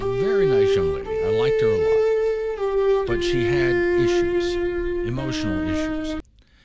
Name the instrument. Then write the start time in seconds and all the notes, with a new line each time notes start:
viola
0.00 G4
1.05 A4
2.57 G4
3.07 F4
5.17 D#4